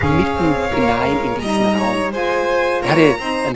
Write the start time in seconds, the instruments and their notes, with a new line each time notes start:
0.00 double bass C#4, saxophone G#4, violin C#5 F5
0.36 double bass C4
0.71 double bass A#3, saxophone A#4
1.07 double bass G#3
1.38 double bass G3, saxophone D#4, violin D#5 A#5
1.78 violin C#5
2.11 double bass G#3, saxophone F4, violin C5 G#5
2.81 double bass A#3, violin C#5 A#5
3.18 double bass C4, saxophone D#4, violin C5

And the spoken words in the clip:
mitten hinein in diesen Raum. Er hatte ein